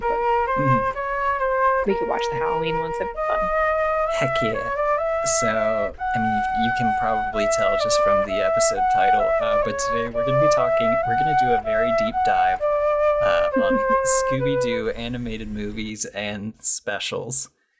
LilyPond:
\new Staff \with { instrumentName = "flute" } { \time 4/4 \tempo 4 = 129 ais'4 c''4 cis''4 c''4 | ais'2~ ais'8. dis''4~ dis''16~ | dis''8. e''4 cis''8 d''8 e''4~ e''16~ | e''8. fis''2. e''16~ |
e''8. d''4 e''4 fis''4 e''16~ | e''16 d''8 cis''4 d''4 e''4 fis''16~ | fis''4 e''4 fis''4 d''4~ | d''4 c''2 b'4 | }